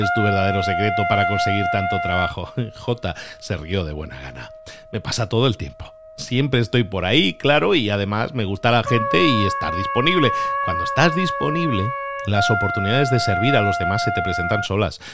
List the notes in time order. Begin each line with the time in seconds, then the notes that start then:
0.00 F5
2.33 D#5
8.84 C#5
12.33 F5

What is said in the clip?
es tu verdadero secreto para conseguir tanto trabajo. J se rió de buena gana. Me pasa todo el tiempo. Siempre estoy por ahí, claro, y además me gusta la gente y estar disponible. Cuando estás disponible, las oportunidades de servir a los demás se te presentan solas.